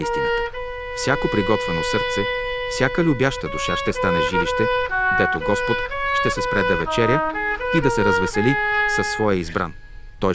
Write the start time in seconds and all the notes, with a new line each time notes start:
0.00 A#4
0.53 B4
3.44 C#5
3.94 B4
4.32 A#4
4.44 B4
4.89 F#4
5.40 B4
5.89 C#5
6.35 B4
6.84 D#4
7.33 G#4
7.59 B4
7.81 A#4
8.33 G#4